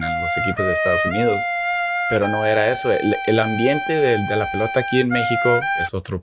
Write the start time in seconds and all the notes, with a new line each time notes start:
0.00 F5
0.56 D#5
1.10 F5
2.21 G5
5.09 F5
5.61 G5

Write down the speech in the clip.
los equipos de Estados Unidos, pero no era eso, el, ambiente de, de la pelota aquí en México es otro